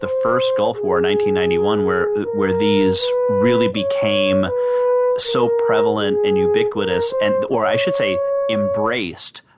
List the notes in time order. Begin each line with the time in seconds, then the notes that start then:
0.00 C5
0.74 G#4
2.24 A#4
2.98 B4
3.74 C#5
4.46 B4
5.24 A#4
5.97 G#4
6.74 A#4
7.10 C5
7.50 C#5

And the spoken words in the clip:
the first Gulf War, 1991, where where these really became so prevalent and ubiquitous, and or I should say, embraced